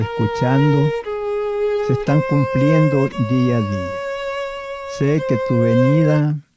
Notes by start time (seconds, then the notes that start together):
0.00 A#4
1.03 G#4
2.06 C5
3.11 C#5
5.17 C5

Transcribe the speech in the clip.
escuchando se están cumpliendo día a día. Sé que tu venida